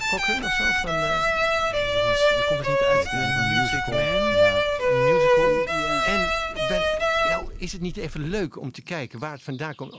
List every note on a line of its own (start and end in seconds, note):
0.00 0.18 A5
0.18 0.40 G5
0.42 0.86 F#5
0.86 1.73 E5
1.73 2.60 D5
2.63 3.05 C#5
3.05 3.91 F#5
3.91 4.79 D5
4.79 5.66 B4
5.66 6.54 E5
6.55 6.99 D#5
6.99 7.43 E5